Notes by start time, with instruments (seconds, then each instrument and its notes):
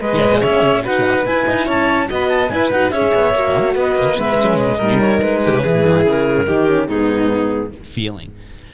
0.00 cello G#3, horn G#4, violin B4, clarinet D#5
0.40 cello C#4, violin C#5, clarinet E5
0.82 cello D#4, horn F#4, violin B4, clarinet F#5
1.25 cello E4, horn E4, clarinet G#5
1.47 cello D#4
1.65 cello C#4, violin C#5, clarinet A5
2.07 cello B3, horn F#4, violin D#5, clarinet B5
2.28 clarinet A5
2.48 horn E4, cello E4, violin B4, clarinet G#5
2.70 cello D#4, horn F#4, clarinet F#5
2.90 cello C#4, horn G#4, violin C#5, clarinet E5
3.14 cello B3
3.33 cello A#3, horn F#4
3.74 cello B3, violin B4, clarinet D#5
3.95 cello A#3
4.14 cello G#3, horn B3, clarinet E5
4.36 horn C#4
4.58 clarinet D#5
4.76 cello G3, horn D#4, violin A#4
5.00 clarinet C#5
5.21 cello G#3, clarinet B4
5.44 violin G4
5.60 cello E3, horn E4, violin G#4
6.06 cello C#3, clarinet A#4
6.46 cello D#3, horn D#4, violin G4
6.67 horn C#4
6.87 cello G#2, horn B3, violin D#4, clarinet G#4